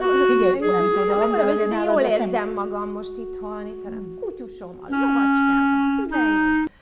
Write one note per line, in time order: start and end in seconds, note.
0.00 0.58 F#4
0.59 1.77 G#4
1.77 4.89 F#4
4.89 6.08 C#4
6.09 6.67 D#4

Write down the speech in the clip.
Figyelj, most nem most tudom, nem, de azért jól érzem nem... magam most itthon, itt a hmm. kutyusom, a lovacskám, a szüleim,